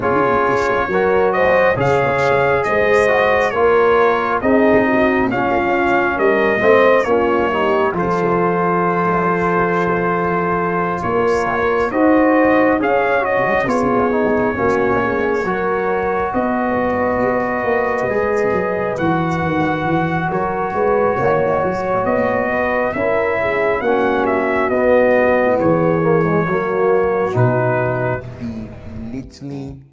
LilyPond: <<
  \new Staff \with { instrumentName = "trumpet" } { \time 4/4 \tempo 4 = 68 cis''4. dis''8 f''4 dis''4 | cis''4 dis''4 f''4 dis''4 | cis''4 c''2.~ | c''8 cis''4 dis''4 f''8 dis''8 cis''8~ |
cis''2~ cis''8 dis''4.~ | dis''4. fis''4. cis''4~ | cis''4 dis''4 e''4 fis''8 e''8 | dis''4 cis''2 b'4 | }
  \new Staff \with { instrumentName = "horn" } { \time 4/4 gis'4 ais'8 c''8 cis''4 c''4 | ais'4 gis'8 fis'8 f'4 ais'8 c''8 | f'8 g'8 a'2.~ | a'8 ais'4 c''4 cis''4 gis'8~ |
gis'8 fis'8 gis'8 ais'4 b'4.~ | b'2. ais'8 b'8 | cis''4. b'8 ais'8 gis'8 fis'4~ | fis'4 gis'4 fis'2 | }
  \new Staff \with { instrumentName = "trombone" } { \time 4/4 f'4 fis'4 gis'4. fis'8 | f'4 dis'4 cis'4. c'8 | cis'8 dis'8 f'2.~ | f'4. fis'4 gis'8 fis'8 f'8 |
dis'8 cis'4 fis'2~ fis'8~ | fis'8 gis'4 fis'2~ fis'8~ | fis'2 e'4 cis'4 | b4. ais16 gis16 ais4 dis'4 | }
  \new Staff \with { instrumentName = "tuba" } { \time 4/4 cis'4 fis4 cis4 gis4 | ais4 c'4 cis'4 g8 a8 | ais4 f2.~ | f8 ais4 dis'4 cis'4 b8~ |
b8 ais4 fis4 b4. | ais8 gis8 fis8 e8 dis8 e8 fis8 gis8 | ais8 fis8 b4 cis'4 ais4 | b4 e4 fis4 b,4 | }
>>